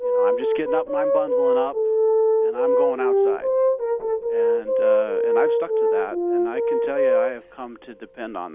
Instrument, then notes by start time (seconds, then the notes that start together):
horn
0.00 B4
0.39 A4
0.64 B4
0.86 C#5
1.27 B4
1.72 A4
2.55 B4
2.96 G4
3.41 C5
3.79 A#4
4.00 A4
4.21 A#4
4.65 C5
5.07 A#4
5.66 A4
6.11 F4
6.53 A#4
6.94 C5